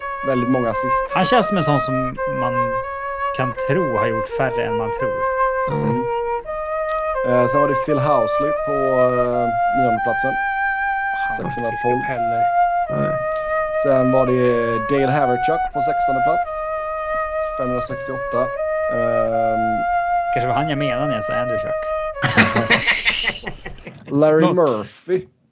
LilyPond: \new Staff \with { instrumentName = "flute" } { \time 4/4 \tempo 4 = 84 cis''4 c''8 cis''8 dis''4 c''4 | cis''4 c''4 ais'4 c''4 | ais'4 dis''4 c''4 d''4 | dis''4 f''4 g''2 |
gis''4 f''4 dis''2 | cis''4 fis''4 f''4 dis''4~ | dis''4 cis''4 dis''4 f''4~ | f''4 dis''2 cis''4 | }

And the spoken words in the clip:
Väldigt många assist. Han känns som en sån som man kan tro har gjort färre än man tror. Mm. Eh, sen var det Phil Housley på eh, nionde platsen. Han 612. heller. Nej. Sen var det Dale Haverchuck på 16 plats. 568. Um, ehm, Kanske var han jag menade när jag sa Andrew Chuck. Larry Murphy